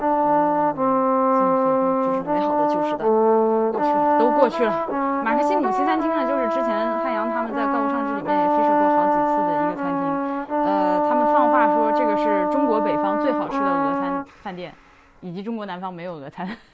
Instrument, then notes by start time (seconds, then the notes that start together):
trombone
0.00 D4
0.75 C4
2.24 D4
2.99 A3
3.77 D4
4.50 E4
4.90 C#4
5.26 D4
5.62 F#4
5.98 E4
7.49 C#4
8.26 D4
9.74 C#4
10.48 D4
13.50 C#4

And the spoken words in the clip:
哦，进绥芬河这是美好的旧时代。过去了，都过去了。马克西姆西餐厅呢，就是之前汉阳他们在《怪物上志》里面也 feature 过好几次的一个餐厅。呃，他们放话说这个是中国北方最好吃的俄餐饭店，以及中国南方没有俄餐，